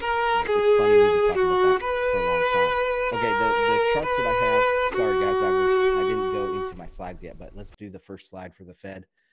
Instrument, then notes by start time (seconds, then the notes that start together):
violin
0.00 A#4
0.46 G#4
1.35 F#4
1.80 B4
3.12 A#4
4.02 B4
4.93 F#4